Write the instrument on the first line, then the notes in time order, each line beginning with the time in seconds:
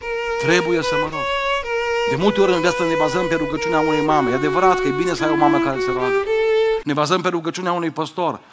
violin
0.01 A#4
0.80 B4
1.12 C#5
1.63 A#4
2.17 B4
3.55 A#4
4.08 F#4
5.18 E4
5.74 F#4
5.99 G4
6.26 A4